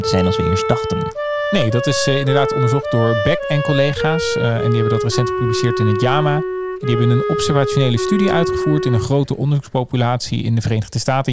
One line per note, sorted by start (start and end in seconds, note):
0.00 1.13 A4
1.14 1.69 D5
1.69 2.25 C#5
2.25 2.82 A4
2.82 3.39 D5
3.39 3.95 C#5
3.96 4.53 A#4
4.54 5.08 G#4
5.08 6.78 F#4
6.80 7.93 G#4
7.93 9.07 F#4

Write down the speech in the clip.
te zijn als we eerst dachten. Nee, dat is uh, inderdaad onderzocht door Beck en collega's. Uh, en die hebben dat recent gepubliceerd in het JAMA. En die hebben een observationele studie uitgevoerd in een grote onderzoekspopulatie in de Verenigde Staten,